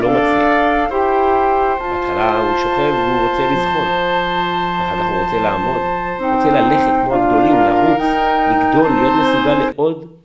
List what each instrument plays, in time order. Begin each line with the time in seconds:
0.00 bassoon D4, clarinet A4, oboe D5, flute F5
0.89 bassoon E4, clarinet G4, oboe C5, flute G5
1.78 clarinet F4, bassoon F4, flute A5
3.53 bassoon F3
6.17 bassoon C4, clarinet D#4, flute G5
7.09 bassoon D4, clarinet F4, flute F5
7.50 oboe A#4
7.96 clarinet D#4, bassoon D#4, flute G5
8.82 bassoon C4, oboe C5, flute A5
9.26 flute G#5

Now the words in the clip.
לא מצליח. בהתחלה הוא שוכב והוא רוצה לזחול. אחר כך הוא רוצה לעמוד, רוצה ללכת כמו הגדולים, לרוץ, לגדול, להיות מסוגל לעוד